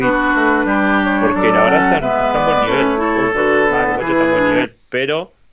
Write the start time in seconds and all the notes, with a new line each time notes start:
0.00 B3 D4 F#4 B4
0.34 A3
0.65 G3 G4
1.03 C#5
1.34 F#3 A4 D5
1.65 C#4 F#5
2.00 G#3 B3 B4 E5
2.34 D5
2.66 A3 C#4 C#5
2.97 E4 A4
3.32 D3 F#4 B4
3.68 B3
3.98 E3 E4 G#4
4.34 D4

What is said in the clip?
ritmo. Porque la verdad está en, está en buen nivel, punto. Está, el guacho está en buen nivel, pero